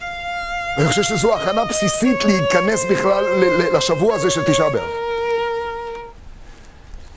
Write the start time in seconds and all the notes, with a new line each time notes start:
0.00 F5
1.34 D#5
2.04 C#5
2.70 C5
4.10 C#5
4.75 A#4